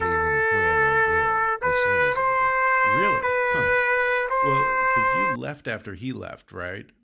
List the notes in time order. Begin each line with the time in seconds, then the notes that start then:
0.00 A4
1.61 B4
2.15 C5
3.21 B4
4.29 C5